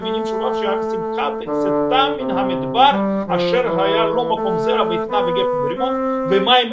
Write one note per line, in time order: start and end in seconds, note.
0.00 1.43 A3
1.45 2.17 D3
2.17 2.89 C3
2.89 3.26 G3
3.26 3.62 F3
3.63 4.35 E3
4.35 5.07 A3
5.08 5.75 B3
5.75 6.47 C4